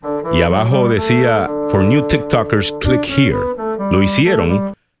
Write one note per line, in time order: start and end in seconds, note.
0.03 0.23 D3
0.23 0.47 E3
0.49 0.70 F#3
0.70 0.93 G3
0.96 1.43 A3
1.43 2.83 D3
2.83 3.06 D4
3.08 3.30 C#4
3.30 3.54 B3
3.57 3.77 A3
3.77 4.23 G3
4.23 4.47 A3
4.47 4.71 G3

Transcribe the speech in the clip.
y abajo decía, for new TikTokers, click here. Lo hicieron